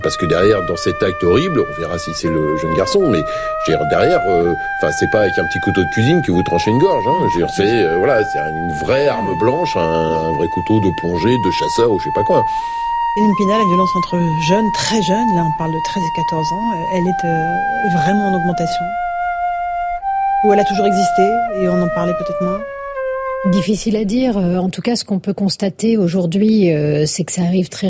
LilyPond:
\new Staff \with { instrumentName = "flute" } { \time 4/4 \tempo 4 = 81 dis''4 d''2 c''4 | dis''4 f''4 g''2~ | g''8 gis''8 ais''4 g''2 | a''2. ais''4 |
a''4 ais''4 c'''4 ais''4 | a''4 ais''2 g''4~ | g''4 f''2 g''4 | f''4 dis''4 d''8 cis''8 c''4 | }